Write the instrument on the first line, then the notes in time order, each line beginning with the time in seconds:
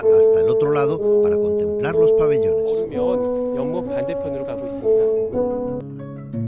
tuba
0.00 A3
0.97 G#3
1.91 A3
2.93 B3
3.85 C#4
4.82 A3
5.33 B3